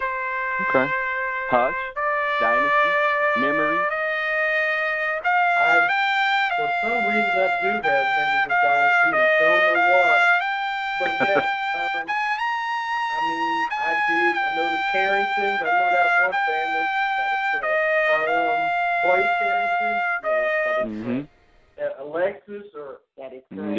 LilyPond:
\new Staff \with { instrumentName = "trumpet" } { \time 4/4 \tempo 4 = 92 c''2. d''4~ | d''2 dis''2 | f''4 g''4 f''2 | g''4 f''4 dis''4 f''4 |
g''2~ g''8 gis''8 ais''4~ | ais''4 gis''4 g''2 | f''4 g''2 dis''4 | f''2. dis''4 | }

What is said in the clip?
Okay. Hutch, Dynasty, Memories. I, for some reason, I do have memories of Dynasty, and I don't know why. But yes, um, I mean, I did. I know the Carringtons. I remember that one family. that is correct. Um, Blake Carrington, Yes, that is Mm-hmm. correct. uh, Alexis, or That is correct.